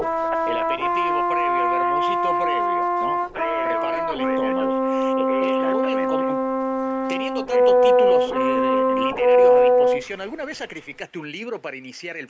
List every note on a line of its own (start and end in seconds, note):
0.00 0.80 E4
0.80 3.30 F4
3.37 4.14 E4
4.14 7.47 C4
7.47 8.30 B3
8.32 9.16 C4
9.17 10.00 B3